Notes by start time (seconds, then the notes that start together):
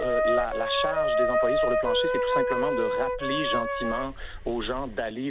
0.00 D#5
0.49 C#5
0.93 D#5
1.83 B4
3.18 C#5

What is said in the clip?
euh, la, charge des employés sur le plancher, c'est tout simplement de rappeler gentiment aux gens d'aller